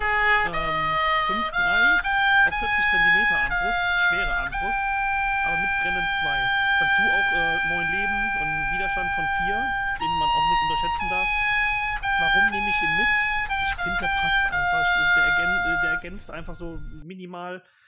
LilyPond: \new Staff \with { instrumentName = "oboe" } { \time 4/4 \tempo 4 = 120 gis'4 dis''2 f''4 | g''4 gis''2 f''4~ | f''4 g''2.~ | g''1~ |
g''1 | ais''2 gis''2 | g''4 gis''2 g''8 f''8 | g''4 f''2. | }